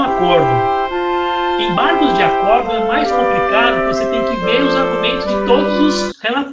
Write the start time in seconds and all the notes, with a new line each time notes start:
0.00 E4 G4 C5 G5
0.89 F4 A5
1.74 E4 G4 G5
2.63 A3 A4 F5
3.03 B3 G4 D5
3.48 C4 E5
3.95 C5
4.40 F3 A4 D5
5.24 G3 G4 B4
5.70 F4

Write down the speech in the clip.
acordo. Embargos de acordo é mais complicado, porque você tem que ver os argumentos de todos os